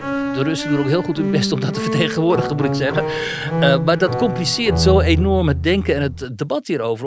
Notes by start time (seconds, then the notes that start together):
0.00 C#4
0.57 D4
1.15 G3
1.73 A3
2.33 B2
2.60 C#3
2.92 D#3
3.48 E3
4.07 B2
4.67 E2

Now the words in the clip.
de Russen doen ook heel goed hun best om dat te vertegenwoordigen, moet ik zeggen. maar dat compliceert zo enorm het denken en het debat hierover.